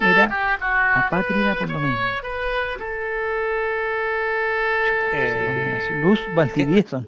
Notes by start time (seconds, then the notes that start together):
0.00 A4
0.29 G4
0.60 F#4
1.11 B4
1.68 C#5
2.22 B4
2.79 A4